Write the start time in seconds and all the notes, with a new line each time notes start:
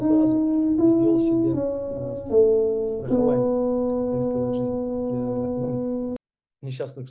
0.00 D#4
0.78 E4
1.53 C#4
2.29 A3
3.09 B3